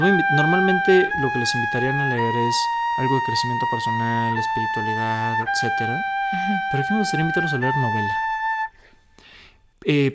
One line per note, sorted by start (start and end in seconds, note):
0.00 1.09 G5
1.09 2.17 G#5
2.17 4.35 A#5
4.35 5.44 A5
5.45 7.61 G5
7.61 8.70 A5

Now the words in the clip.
voy Normalmente lo que les invitarían a leer es algo de crecimiento personal, espiritualidad, etc. Pero aquí me gustaría invitarlos a leer novela. Eh,